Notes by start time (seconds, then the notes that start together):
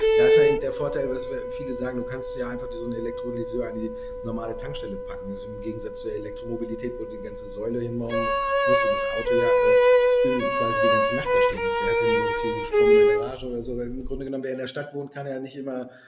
0.00 A4
0.57 B4
8.10 C#5
9.25 B4
10.39 C#5
11.24 B4
11.56 A#4
12.70 G#4